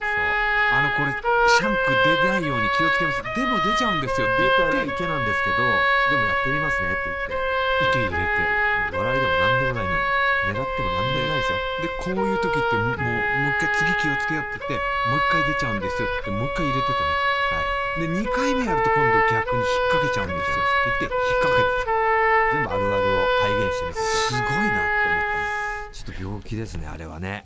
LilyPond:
\new Staff \with { instrumentName = "oboe" } { \time 4/4 \tempo 4 = 74 gis'4. ais'8 c''4 cis''4 | dis''4 c''4 cis''2~ | cis''4 c''4 gis'4 c''4 | cis''4 c''2 ais'4 |
gis'2 cis''4. b'8 | cis''2~ cis''8 b'8 a'4 | b'4 cis''4 b'4 a'4 | b'4. a'8 gis'2 | }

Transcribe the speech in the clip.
そあの、これ、シャンク出ないように気をつけます。でも出ちゃうんですよっう。て言出ったて、池なんですけど、でもやってみますねって言って。池入れてもう笑いでも何でもないのに。狙っても何でもないんですよ。で、こういう時って、もう、もう一回次気をつけようって言って、もう一回出ちゃうんですよって言って、もう一回入れててね。はい。で、二回目やると今度逆に引っ掛けちゃうんですよ引って言って、引っ掛けてて。全部あるあるを体現してみせて。すごいなって思ったもん。ちょっと病気ですね、あれはね。